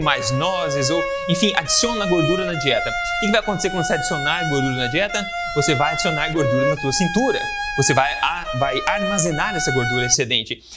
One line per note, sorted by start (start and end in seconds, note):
0.01 1.65 C#5
1.65 2.49 D#5
2.53 3.37 F5
3.41 5.08 F#5
5.08 6.35 F5
6.36 6.76 C#5
6.76 8.44 G#5
8.44 9.28 D#5
9.30 10.14 F#5